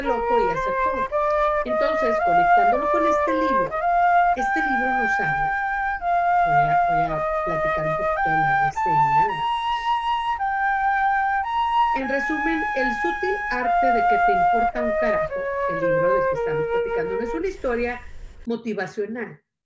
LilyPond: \new Staff \with { instrumentName = "flute" } { \time 4/4 \tempo 4 = 110 ais'4 c''4 d''4 dis''4 | f''4 d''4 c''8. dis''16 f''4 | g''2. f''4~ | f''4 dis''2 g''4 |
a''4 ais''2 g''4~ | g''4 ais''4 gis''2~ | gis''4 f''2 dis''4 | cis''4 c''4 ais'2 | }